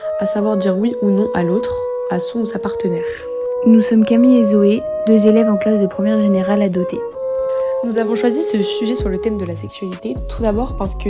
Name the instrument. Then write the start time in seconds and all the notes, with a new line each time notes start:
horn
0.00 D#5
0.39 C#5
0.80 B4
2.39 A#4
3.19 B4
3.97 C#5
4.75 D#5
5.92 C#5
6.73 C5
6.92 A#4
7.12 C5
7.89 G#4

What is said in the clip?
à savoir dire oui ou non à l'autre, à son ou sa partenaire. Nous sommes Camille et Zoé, deux élèves en classe de première générale à doter. Nous avons choisi ce sujet sur le thème de la sexualité, tout d'abord parce que